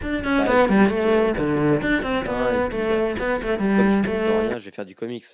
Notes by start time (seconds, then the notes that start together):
0.01 D4
0.24 C#4
0.46 B3
0.69 G3
0.89 A3
1.37 D3
1.81 D4
2.02 C4
2.25 B3
2.71 A3
3.18 B3
3.42 A3
3.59 G3
4.06 A3